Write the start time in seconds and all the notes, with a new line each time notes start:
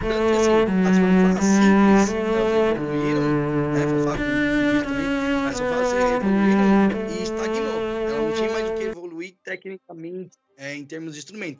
0.02 A3
0.67 F#3
1.38 G3
2.07 A3
2.76 D3
4.17 D4
4.84 C#4
5.52 B3
6.21 G3
6.92 A3